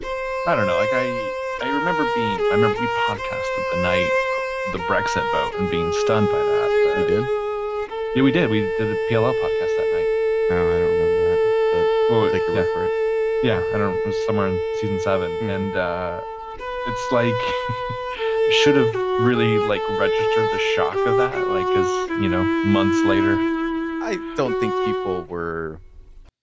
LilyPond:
\new Staff \with { instrumentName = "violin" } { \time 4/4 \tempo 4 = 76 c''2 ais'4 gis'8 ais'8 | c''2 ais'4 gis'4~ | gis'2 a'2~ | a'1~ |
a'1~ | a'4 b'2 a'4 | fis'8 gis'8 a'4. g'8 fis'4 | e'2. fis'4 | }